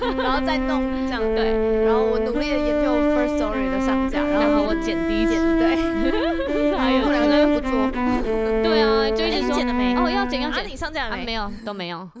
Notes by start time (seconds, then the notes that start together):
0.00 C4
1.17 A3
2.34 D4
3.51 C4
4.13 D4
4.68 E4
6.47 D4
6.76 C4
7.03 D4
7.63 C4
7.94 B3
8.25 A3
9.39 B3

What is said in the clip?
然后再弄这样。对，然后我努力的研究 First Story 的上架，然后我剪第一集。对，还有我两个在那边不做。对啊，就一直说剪了没？哦，要剪要剪。你上架了没？没有，都没有。